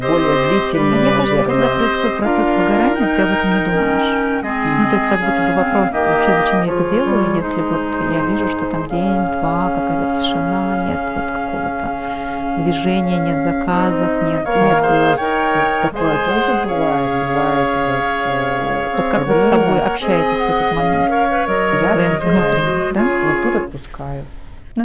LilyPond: <<
  \new Staff \with { instrumentName = "flute" } { \time 4/4 \tempo 4 = 81 dis''4 d''4 dis''4 f''4 | g''2 dis''4 f''4 | dis''4 cis''4 c''2 | f''1~ |
f''2~ f''8 dis''4 f''8~ | f''8 g''4 gis''8 fis''8 f''4.~ | f''2 fis''4 gis''8 fis''8 | f''4 dis''2 cis''4 | }
  \new Staff \with { instrumentName = "oboe" } { \time 4/4 c''4 b'4 c''4 ais'4~ | ais'2 gis'2 | g'4 gis'2.~ | gis'1~ |
gis'2.~ gis'8 cis''8 | c''8 cis''4 c''4 cis''4.~ | cis''2. dis''4~ | dis''8 cis''4. c''4 gis'4 | }
  \new Staff \with { instrumentName = "clarinet" } { \time 4/4 g'2. f'4 | dis'4 cis'4 c'4 cis'8 c'8 | ais4 f'4 dis'2 | cis'1~ |
cis'2~ cis'8 dis'4 ais'8 | gis'8 ais'4 gis'2~ gis'8~ | gis'2 ais'4 gis'4~ | gis'8 ais'16 b'16 ais'4 gis'8 fis'8 f'4 | }
  \new Staff \with { instrumentName = "bassoon" } { \time 4/4 c'4 g4 c'4 d'4 | dis'4 dis4 gis4 cis4 | dis4 f8 g8 gis4 gis,4 | cis1~ |
cis4. cis'4 c'4 ais8~ | ais8 dis'4 gis4 cis'4.~ | cis'4. c'8 ais4 c'4 | cis'4 fis4 gis4 cis4 | }
>>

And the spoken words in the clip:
более длительный, Мне наверное. кажется, когда происходит процесс выгорания, ты об этом не думаешь. Ну, Нет. то есть как будто бы вопрос, вообще зачем я это делаю, если вот я вижу, что там день-два, какая-то тишина, нет вот какого-то движения, нет заказов, нет... Нет, а, у нас такое тоже бывает. Бывает вот э, Вот как вы с стабильно. собой общаетесь в этот момент? Я своим отпускаю. внутренним, да? Вот тут отпускаю. Ну,